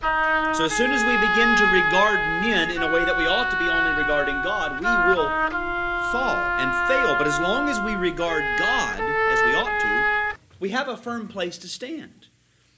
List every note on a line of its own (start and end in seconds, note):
0.02 0.69 D#4
0.69 2.75 G#4
2.75 4.82 F#4
4.82 5.16 F4
5.16 5.50 D#4
5.50 8.26 F4
8.26 8.95 G#4
8.98 9.64 A4
9.64 10.33 G#4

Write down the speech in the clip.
So, as soon as we begin to regard men in a way that we ought to be only regarding God, we will fall and fail. But as long as we regard God as we ought to, we have a firm place to stand.